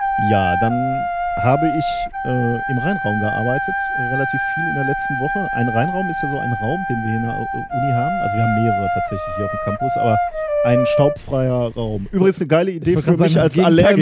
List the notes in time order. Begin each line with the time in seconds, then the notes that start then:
0.00 G5
0.69 F5
2.12 G5
7.69 F5
9.07 D#5
9.78 F5
10.31 D#5
10.48 D5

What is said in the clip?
ja, dann habe ich äh, im Rheinraum gearbeitet, relativ viel in der letzten Woche. Ein Rheinraum ist ja so ein Raum, den wir hier in der äh, Uni haben. Also wir haben mehrere tatsächlich hier auf dem Campus, aber ein staubfreier Raum. Übrigens eine geile Idee für gerade mich sagen, als Gegenteil Allergiker.